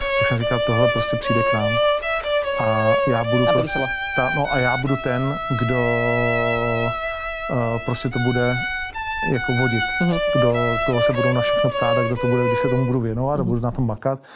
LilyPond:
\new Staff \with { instrumentName = "violin" } { \time 4/4 \tempo 4 = 148 cis''4 d''2 cis''4 | d''4 e''8 d''8 cis''2 | d''4 g''2 fis''4 | e''1~ |
e''1 | fis''2 a''4 fis''4~ | fis''4 d''4 e''4 d''8 cis''8 | d''4 cis''4 b'2 | }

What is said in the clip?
tak jsem říkal, tohle prostě přijde k nám. A já budu a prostě, ta, no a já budu ten, kdo uh, prostě to bude jako vodit. Mm-hmm. Kdo, koho se budou na všechno ptát a kdo to bude, když se tomu budu věnovat mm-hmm. a mhm. budu na tom makat,